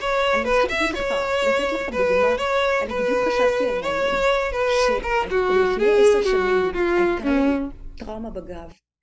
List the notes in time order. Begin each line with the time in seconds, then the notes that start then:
0.00 C#5
0.44 B4
0.68 E5
0.94 C#5
1.92 B4
2.37 C#5
2.89 B4
3.82 C#5
4.52 B4
5.02 A#4
5.30 F#4
5.78 G#4
6.25 F#4
6.73 F4
7.22 C#4